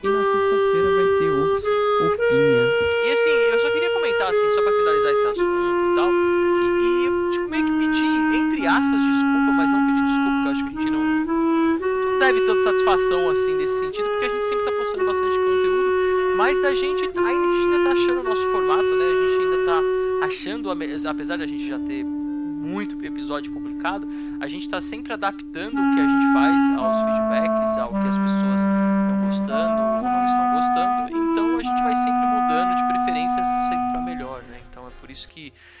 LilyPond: \new Staff \with { instrumentName = "clarinet" } { \time 4/4 \tempo 4 = 56 g'4. gis'8 ais'2 | gis'4 f'2 dis'4 | cis'2 dis'8 e'8 fis'4~ | fis'4 gis'4 fis'2 |
f'4 fis'2 d'4~ | d'1 | cis'4 a4 g4. a8 | b4 e'8 b2~ b8 | }